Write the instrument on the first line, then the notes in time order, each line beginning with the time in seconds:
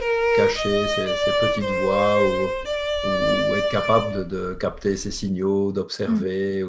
violin
0.00 A#4
0.55 D#5
1.06 D5
1.60 C5
2.65 D5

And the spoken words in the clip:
cachés, ces, ces, petites voix ou, ou, être capable de, de capter ces signaux, d'observer, mm.